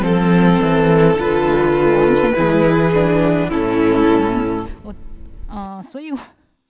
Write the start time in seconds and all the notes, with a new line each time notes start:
0.00 F3 C4 A4
0.61 E3
1.15 D3 F4 B4
2.34 E3 E4 G#4
2.94 D4
3.48 A2 C#4 E4 A4